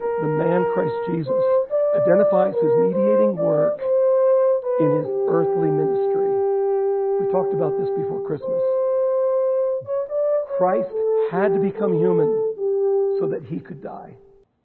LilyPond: \new Staff \with { instrumentName = "horn" } { \time 4/4 \tempo 4 = 143 ais'2. c''4 | d''2 ais'4 c''4 | d''4 c''2 b'4 | g'1~ |
g'1 | c''2.~ c''8 cis''8 | d''4 cis''4 a'4 g'4 | a'2 g'2 | }